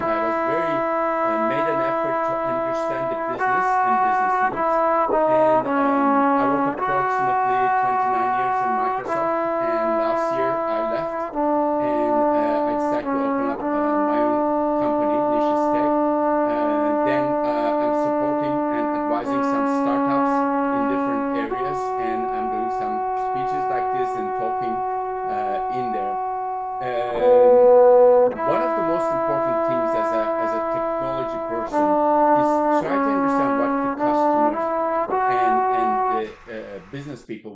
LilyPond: \new Staff \with { instrumentName = "trombone" } { \time 4/4 \tempo 4 = 53 e'2. fis'4 | e'8 dis'8 cis'4 fis'2 | e'2 d'4. cis'8 | d'1~ |
d'4 cis'2 fis'4~ | fis'1 | b4 e'2. | d'4 cis'4 d'8 e'8 fis'4 | }